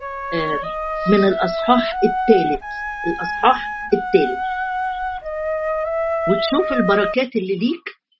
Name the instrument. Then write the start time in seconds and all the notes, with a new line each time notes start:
flute
0.00 C#5
0.63 D#5
1.28 E5
1.91 F#5
2.61 G#5
3.90 F#5
5.21 D#5
5.84 E5
6.48 D#5